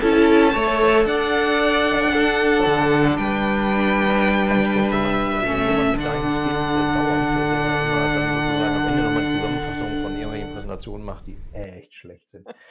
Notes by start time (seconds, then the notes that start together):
0.00 C#4 E4 A4 A5
0.52 A3 A4 C#5
1.05 D4 D5 F#5
2.13 D4 A4
2.66 D3
3.17 G3 B4 G5
4.91 E5
5.44 A3 C#4 A4
5.95 D3 D4 F#5